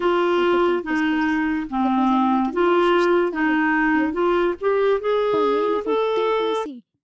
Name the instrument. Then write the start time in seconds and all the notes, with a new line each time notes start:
clarinet
0.00 F4
0.83 D#4
1.69 C4
2.52 F4
3.32 D#4
4.12 F4
4.61 G4
5.00 G#4
5.84 A4